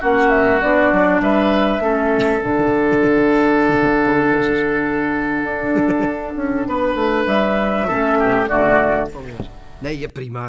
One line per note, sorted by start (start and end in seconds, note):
0.00 0.62 A#3
0.00 0.61 C#4
0.00 1.21 F#4
0.00 0.29 F#5
0.29 0.60 E5
0.60 0.92 B3
0.60 1.81 D4
0.60 1.21 D5
0.92 1.20 F#3
1.20 1.79 G3
1.20 1.83 B4
1.20 2.42 E5
1.79 2.40 A3
1.79 2.40 C#4
1.79 6.68 A4
2.40 5.43 D3
2.40 7.85 D4
2.40 7.26 F#5
5.43 6.33 D4
6.35 6.66 C#4
6.67 6.94 B3
6.67 7.87 B4
6.94 7.24 A3
7.26 7.86 G3
7.26 8.47 E5
7.87 8.49 A3
7.87 8.47 C#4
7.87 8.17 A4
8.19 8.49 G4
8.48 9.10 D3
8.48 9.09 A3
8.48 9.09 F#4
8.48 9.08 D5